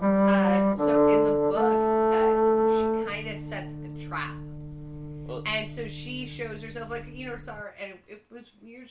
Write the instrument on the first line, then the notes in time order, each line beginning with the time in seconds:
bassoon
0.00 G3
0.77 D3
1.54 A3
3.05 D3